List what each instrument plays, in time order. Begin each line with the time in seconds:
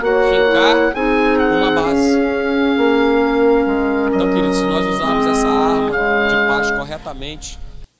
0.00 bassoon A#3, clarinet F#4, horn C#5, oboe F#5
0.46 clarinet E4
0.93 bassoon C4, clarinet D#4, horn G#4, oboe G#5
1.38 oboe F#5
1.83 clarinet C#4, bassoon C#4, oboe F5
2.77 bassoon A#3
3.23 horn A#4
3.66 bassoon G#3
4.12 bassoon F#3, oboe D#5
5.00 bassoon G#3, clarinet C4, horn G#4
5.91 bassoon C#3, clarinet G#3, oboe F5